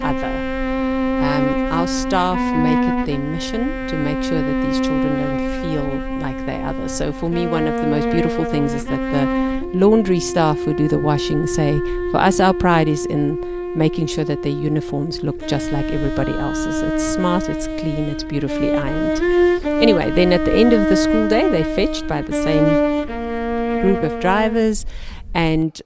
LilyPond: \new Staff \with { instrumentName = "viola" } { \time 4/4 \tempo 4 = 78 c'2. b4 | c'1~ | c'4. ais2 c'8~ | c'8 f'2.~ f'8~ |
f'1 | dis'1 | d'8 dis'8 f'8 d'8 dis'2~ | dis'4 d'4 ais2 | }